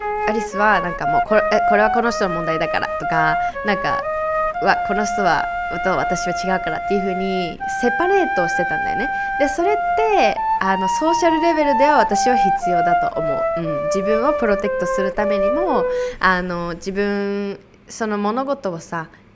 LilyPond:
\new Staff \with { instrumentName = "flute" } { \time 4/4 \tempo 4 = 119 gis'4 cis''4 f''8 dis''8 f''8 fis''8 | dis''2 f''4 cis''4 | dis''4 f''2.~ | f''2. g''4~ |
g''2. f''4 | g''8 a''8 ais''2 a''4 | g''4 f''4 e''4 d''4~ | d''4 c''4 d''4 b'4 | }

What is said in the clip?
アリスはなんかもうこれこれはこの人の問題だからとかなんかわこの人はと私は違うからっていう風にセパレートをしてたんだよね。でそれってあのソーシャルレベルでは私は必要だと思う、うん、自分をプロテクトするためにもあの自分その物事をさ